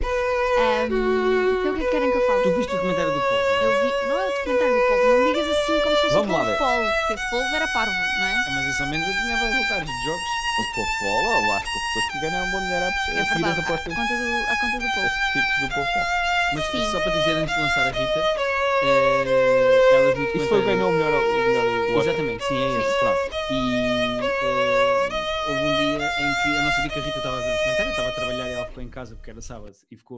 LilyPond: \new Staff \with { instrumentName = "violin" } { \time 4/4 \tempo 4 = 67 b'4 fis'4 b'4 cis''4~ | cis''4 b'4 d''4 e''4 | fis''2 g''4 ais''4 | a''4 ais''8 g''2 gis''8~ |
gis''8 g''4 f''4 dis''4 f''8 | dis''8 cis''4 c''4 ais'4.~ | ais'4 cis''4 dis''4 cis''4 | dis''4 f''4 dis''2 | }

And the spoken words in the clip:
Então o que é que querem que eu fale? Tu viste o documentário do povo, não é? Eu vi, não é o documentário do polvo, não digas assim como se fosse Vamos o ver. polo, que esse polvo era parvo, não é? Ah, Mas isso ao menos adivinhava os resultados de jogos. O povo Polo, eu acho que houve pessoas que ganharam bom dinheiro a, a É seguir as verdade, à, apostas, à conta do, à conta do polvo. estes tipos do povo Polo. Mas Sim. só para dizer antes de lançar a Rita, eh, ela viu o Isso foi o documentário. que ganhou o melhor, o melhor o. Exatamente, sim, é Sim. esse. Pronto. E eh, houve um dia em que eu não sabia que a Rita estava a ver o documentário, eu estava a trabalhar e ela ficou em casa porque era sábado e ficou